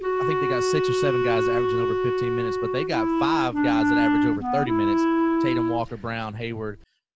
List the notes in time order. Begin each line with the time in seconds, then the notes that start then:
0.00 F#4
2.90 E4
3.52 D4
4.39 B3
4.65 E4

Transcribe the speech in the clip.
I think they got six or seven guys averaging over 15 minutes, but they got five guys that average over 30 minutes. Tatum, Walker, Brown, Hayward,